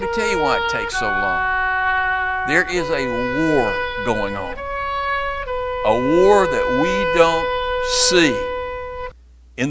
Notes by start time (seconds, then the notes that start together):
0.00 A#4
0.91 F#4
2.75 B4
4.56 C#5
5.46 B4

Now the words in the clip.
me tell you why it takes so long. There is a war going on, a war that we don't see in